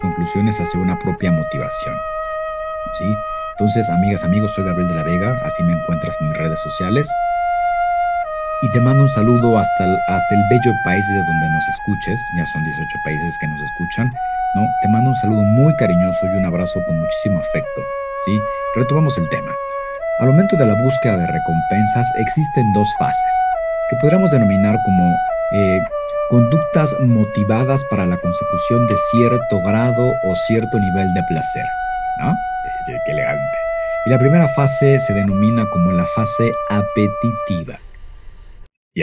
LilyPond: \new Staff \with { instrumentName = "flute" } { \time 4/4 \tempo 4 = 51 gis'4 dis''2 f''8 dis''8~ | dis''2 f''4 dis''4 | f''4 g''4 gis''2 | fis''4 e''4 dis''4 cis''4~ |
cis''4 e''4 fis''4 gis''8 fis''8 | e''4 fis''8 e''8 d''4 cis''4 | d''4 e''4 fis''2 | e''2 d''2 | }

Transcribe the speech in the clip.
conclusiones hacia una propia motivación. ¿sí? Entonces, amigas, amigos, soy Gabriel de la Vega, así me encuentras en mis redes sociales. Y te mando un saludo hasta el, hasta el bello país de donde nos escuches, ya son 18 países que nos escuchan, ¿no? Te mando un saludo muy cariñoso y un abrazo con muchísimo afecto, ¿sí? Retomamos el tema. Al momento de la búsqueda de recompensas existen dos fases, que podríamos denominar como eh, conductas motivadas para la consecución de cierto grado o cierto nivel de placer. ¿No? Qué, elegante. Y la primera fase se denomina como la fase apetitiva. Y